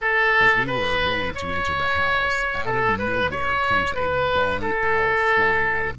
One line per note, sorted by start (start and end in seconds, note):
0.01 0.67 A4
0.67 1.32 B4
1.34 2.65 C#5
2.65 2.98 A4
2.98 3.30 B4
3.30 3.94 C#5
3.94 4.60 B4
4.61 5.93 A4